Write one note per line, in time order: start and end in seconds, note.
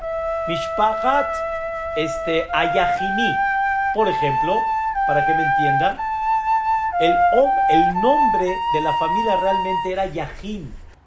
0.00 2.48 E5
2.48 2.96 F5
2.96 3.96 G5
3.96 4.94 A5
4.94 5.93 G5
5.97 6.92 A5
6.92 7.41 F5
7.42 7.92 G5
7.94 8.43 A5
8.45 9.94 A#5